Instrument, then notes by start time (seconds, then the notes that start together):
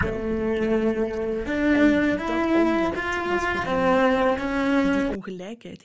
cello
0.01 A3
1.46 D4
2.18 E4
2.95 F4
3.65 C4
4.38 C#4